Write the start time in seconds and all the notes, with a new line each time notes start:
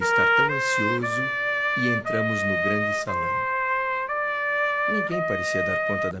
0.00 A#4
0.48 C5
1.02 D5
2.04 D#5
3.07 C5
4.07 D5
5.10 D#5